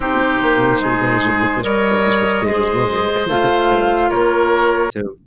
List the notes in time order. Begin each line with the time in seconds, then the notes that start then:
0.00 C4 D#4 G4 C5
0.42 A#3
0.80 G#3 G#4
1.62 G3 A#4 C#5 D#5
2.44 G#3 G#4
2.51 C5
3.28 A3 F4 F5
4.09 A#3 A#4 C#5